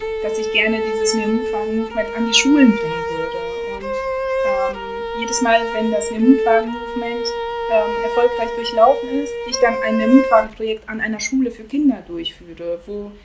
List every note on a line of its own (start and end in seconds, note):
0.00 1.90 A4
1.90 3.80 A#4
3.81 4.73 C5
4.73 6.16 A#4
6.19 6.66 A4
6.66 9.51 A#4
9.51 10.46 C5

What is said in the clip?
dass ich gerne dieses Mehr Mutwagen-Movement an die Schulen bringen würde. Und ähm, jedes Mal, wenn das Mehrmutwagen-Movement ähm, erfolgreich durchlaufen ist, ich dann ein Mehrmutwagen-Projekt an einer Schule für Kinder durchführe, wo